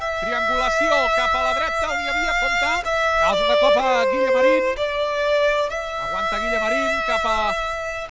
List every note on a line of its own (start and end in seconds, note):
0.00 1.87 E5
1.87 2.83 F5
2.84 3.32 E5
3.32 3.79 D5
3.80 4.75 C5
4.76 5.69 D5
5.69 8.07 E5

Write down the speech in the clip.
Triangulació cap a la dreta, on hi havia, compte, de cop a Guille Marín. Aguanta Guille Marín cap a